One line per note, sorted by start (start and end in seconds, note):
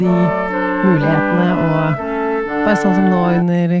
0.00 0.98 F#3
0.00 0.49 A3
0.00 1.00 A4
0.00 0.49 D5
0.49 1.95 D4
0.49 0.97 C5
0.97 1.46 G3
0.97 1.47 G4
0.97 1.45 B4
1.45 1.97 G#3
1.45 1.96 B4
1.45 2.43 E5
1.96 2.45 A3
1.96 2.43 C#4
1.96 3.42 A4
2.43 3.42 D3
2.43 3.16 D4
2.43 3.42 F#5
3.18 3.42 E4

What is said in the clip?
de mulighetene og Bare sånn som nå under